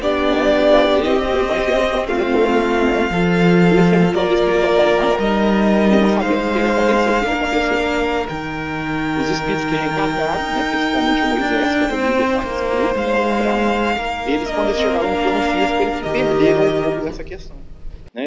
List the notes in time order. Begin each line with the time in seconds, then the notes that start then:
0.00 B3 D4 G4 D5
1.03 C4 D#5
2.07 A3 F4 F5
3.10 F3 F4 A4
4.14 A#3 A#4 D5
5.18 G3 D#4 D#5
6.19 G#3 C5 F5
7.23 A#3 D4 A#4
8.27 D#3 D#4 G5
10.34 D#4
11.39 D4
11.88 C4 C5
12.42 A#3
12.94 G#3 F5
13.96 A#3 A#4
14.45 D4 D#5
14.75 C4
15.01 D4 F5
16.02 D#3 G4 D#5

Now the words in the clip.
né, de trazer o evangelho, aquela coisa toda, né? Esse era o plano da espiritualidade maior. E nós sabemos o que, que aconteceu. O que, que aconteceu? Os espíritos que reencarnaram, né, principalmente o Moisés, que era o líder lá desse grupo, né, o Abraão, eles, quando eles chegaram no plano físico, eles se perderam um pouco dessa questão. Né?